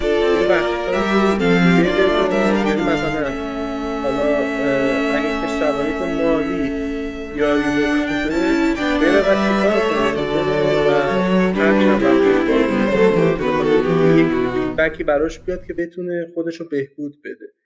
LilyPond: <<
  \new Staff \with { instrumentName = "violin" } { \time 4/4 \tempo 4 = 130 d''2 e''4 f''4 | d''4 e''8 f''16 g''16 f''4 e''4~ | e''1~ | e''1 |
fis''4. g''8 a''4 g''8 fis''8 | e''2 d''2 | cis''4 b'4 g'4 c''4~ | c''4 b'8 a'8 g'4 fis'4 | }
  \new Staff \with { instrumentName = "violin" } { \time 4/4 a'4 ais'2 a'8 g'8 | f'4 ais'4 a'2~ | a'1~ | a'1~ |
a'2. d''4~ | d''4 cis''4 a'2~ | a'4 g'8 fis'8 e'2 | a'8 g'8 fis'4. e'4 dis'8 | }
  \new Staff \with { instrumentName = "viola" } { \time 4/4 f'2 g'4 c'4 | d'2. cis'4~ | cis'1~ | cis'1 |
d'2 e'4 d'4 | b'4 a'8 g'8 fis'2~ | fis'4 d'4 e'8 d'8 c'8 b8 | a4 b2. | }
  \new Staff \with { instrumentName = "cello" } { \time 4/4 d'8 c'8 ais4 g4 f4 | ais8 a8 g4 d4 a4~ | a1~ | a1 |
d'2 cis'4 b8 a8 | g4 a4 d2 | fis4 g4 c'8 b8 a8 g8 | fis8 e8 dis4 e4 b,4 | }
>>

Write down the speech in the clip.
یه وقتایی بره و یعنی مثلا حالا اگه که شرایط مالی یاری بکنه بره و چیکار کنه؟ بره و هر چند وقت یک بار این آزمون رو بده به خاطر اینکه یک فیدبکی براش بیاد که بتونه خودش رو بهبود بده.